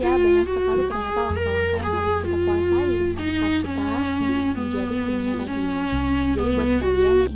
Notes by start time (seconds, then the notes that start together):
0.02 F4
0.45 F#4
0.90 G#4
1.36 A#4
1.82 G#4
2.24 F4
3.18 D#4
3.64 C#4
4.55 B3
5.46 C#4
6.37 B3
6.81 F#4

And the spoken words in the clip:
ya, banyak sekali ternyata langkah-langkah yang harus kita kuasai saat kita menjadi penyiar radio. Jadi buat kalian yang